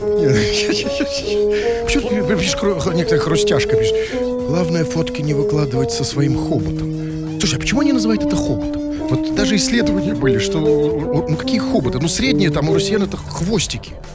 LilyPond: \new Staff \with { instrumentName = "tuba" } { \time 4/4 \tempo 4 = 147 gis2 cis'4 gis4 | ais4 b4 cis'4 b8 a8 | gis4 a4 b2~ | b4 gis4 ais4 dis4~ |
dis2. dis'4 | d'2 dis'4 c'4 | d'4 g4 a4 b4 | c'4 fis4 d4 g4 | }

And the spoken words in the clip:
Нет, Почему ты пишешь, некоторая хрустяшка пишет? Главное, фотки не выкладывать со своим хоботом. Слушай, а почему они называют это хоботом? Вот даже исследования были, что ну какие хоботы? Ну средние там у россиян это хвостики.